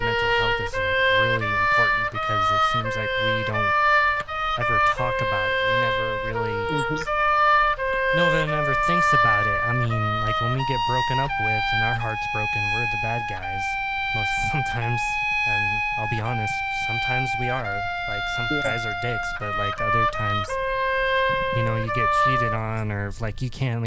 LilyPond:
\new Staff \with { instrumentName = "oboe" } { \time 4/4 \tempo 4 = 85 ais'4 c''4 d''4 dis''4 | c''4 d''4 dis''8 d''8 c''4~ | c''4 ais'4 d''4 c''4 | d''2 dis''4 ais''4 |
g''4 gis''2 g''4~ | g''4 gis''2 g''4~ | g''4 f''2~ f''8 dis''8 | d''8 dis''8 c''2 d''4 | }